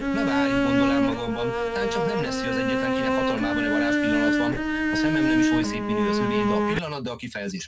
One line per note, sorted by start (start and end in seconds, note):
0.00 1.13 C#4
1.13 2.24 A#3
2.24 3.38 C4
3.38 4.51 D4
4.55 5.63 D#4
5.63 6.76 G#3